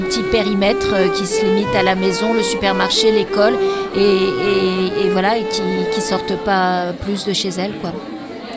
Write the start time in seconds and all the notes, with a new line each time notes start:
0.00 F#4
0.66 G4
1.30 A4
1.61 B4
1.95 A#4
2.61 B4
2.94 A4
3.28 G4
3.91 F#4
4.88 G#4
5.23 A4